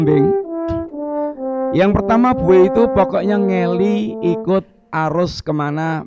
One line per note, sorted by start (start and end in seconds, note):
0.00 0.43 G4
0.43 0.88 E4
0.91 1.35 D4
1.35 1.79 C4
1.81 2.26 G3
2.26 3.14 C4
3.14 4.03 A#3
4.04 4.49 A3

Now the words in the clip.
ambing. Yang pertama buih itu pokoknya ngeli ikut arus ke mana